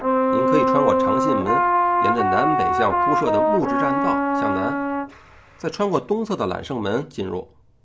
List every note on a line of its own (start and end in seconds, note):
0.00 1.45 C4
1.46 2.16 F4
2.16 2.88 F#4
2.89 3.24 F4
3.24 3.60 D#4
3.64 5.09 C#4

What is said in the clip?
您可以穿过长信门，沿着南北向铺设的木质栈道向南，再穿过东侧的揽胜门进入。